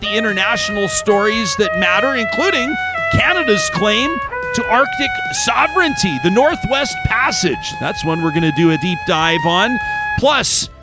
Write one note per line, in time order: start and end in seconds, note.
0.03 1.06 D#5
1.06 1.59 C#5
1.62 2.14 D#5
2.14 2.67 E5
2.67 2.94 F#5
2.94 3.21 E5
3.21 3.74 D#5
3.74 4.28 C#5
4.31 4.82 B4
4.82 5.35 F#5
5.35 6.42 G#5
6.42 7.49 F#5
7.51 9.11 G#5
9.12 9.65 A#5
9.65 10.19 G#5